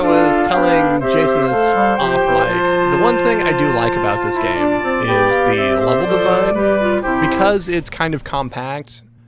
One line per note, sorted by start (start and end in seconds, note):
0.00 0.49 D4
0.00 0.50 F4
0.00 0.50 A4
0.00 0.99 F5
0.50 1.00 B3
0.50 1.00 D4
0.50 0.99 G4
0.99 1.50 C4
0.99 1.49 G4
0.99 4.53 C5
0.99 1.46 E5
1.46 1.74 A3
1.46 1.98 A4
1.46 1.95 F5
1.74 1.98 G3
1.95 2.25 F3
1.95 2.47 G4
1.95 2.45 G5
2.25 2.46 E3
2.46 4.06 F3
2.46 5.06 F4
2.46 5.04 A5
4.08 4.32 F4
4.34 4.57 E4
4.53 4.81 D4
4.53 5.76 D5
4.82 5.06 C4
5.06 5.55 B3
5.06 6.04 G4
5.06 5.29 G5
5.29 5.54 F5
5.55 6.05 C4
5.55 6.02 E5
5.79 6.53 C5
6.02 6.54 F3
6.02 6.54 A4
6.02 7.01 D5
6.54 7.03 G3
6.54 6.79 G4
6.54 7.01 B4
6.80 7.02 F4
7.01 7.53 C3
7.01 7.52 E4
7.01 7.51 G4
7.01 7.51 C5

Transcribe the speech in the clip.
was telling Jason this off mic. The one thing I do like about this game is the level design, because it's kind of compact.